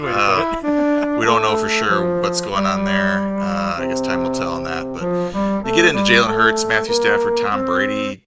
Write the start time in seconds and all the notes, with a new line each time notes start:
0.02 F4
0.32 E4
0.62 D4
1.23 A3
1.88 F3
2.53 G3
3.75 C3
4.99 F3
5.33 G3
5.62 A3
5.92 G3
6.24 A3
6.86 A#3
7.51 C4